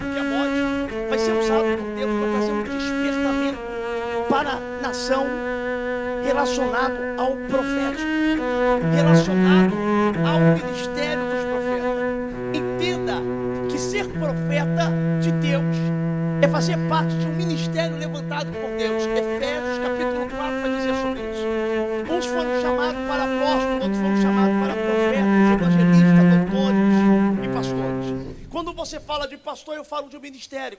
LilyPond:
\new Staff \with { instrumentName = "cello" } { \time 4/4 \tempo 4 = 68 cis'4 a4 gis4 cis'4 | ais4 b2.~ | b8 cis'8 dis'8 b8 e8 fis8 gis8 e8 | b2 b,2 |
e1~ | e4 a4 b4 c'4 | a4 b4 c'4 g4 | a8 g8 f4 g4 c4 | }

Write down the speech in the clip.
Porque Amós vai ser usado por Deus para trazer um despertamento para a nação relacionado ao profético, relacionado ao ministério dos profetas. Entenda que ser profeta de Deus é fazer parte de um ministério levantado por Deus. Efésios capítulo 4 vai dizer sobre isso. Uns foram chamados para apóstolos, outros foram chamados para profetas, evangelistas, doutores e pastores. Quando você fala de pastor, eu falo de um ministério.